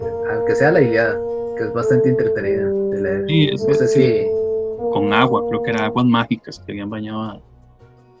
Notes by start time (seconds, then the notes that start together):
0.00 A#3
1.79 A3
2.41 G3
3.58 A3
4.78 A#3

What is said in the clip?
aunque sea la Iliada, que es bastante entretenida de leer. Sí, no sé si... Con agua, creo que eran aguas mágicas que habían bañado